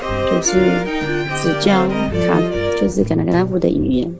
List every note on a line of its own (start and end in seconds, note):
0.00 0.42 C4
0.00 0.44 G4
0.00 0.41 C5
0.00 0.43 D#5
0.41 0.85 D4
0.41 0.85 F4
0.41 1.25 A#4
0.41 0.85 F5
0.85 1.04 D#4
0.85 1.06 D#4
0.85 1.64 G5
1.04 1.25 D4
1.04 1.27 F4
1.28 1.48 C4
1.28 1.68 G4
1.28 1.45 D#5
1.45 1.69 A#3
1.45 1.66 D5
1.64 1.89 A3
1.64 2.10 C4
1.64 1.88 C5
1.64 1.85 F5
1.88 2.10 G3
1.88 2.09 A#4
1.88 2.11 D#5
2.10 2.54 F3
2.10 2.95 F4
2.10 2.51 A4
2.10 2.33 D5
2.33 2.51 D#5
2.51 2.97 A#3
2.51 2.93 A#4
2.51 2.93 D5